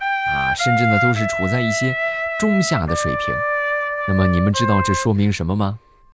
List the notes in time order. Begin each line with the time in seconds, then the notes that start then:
0.00 G5
0.58 F5
1.15 E5
2.87 D5
4.53 C5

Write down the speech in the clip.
啊，甚至呢都是处在一些中下的水平。那么你们知道这说明什么吗？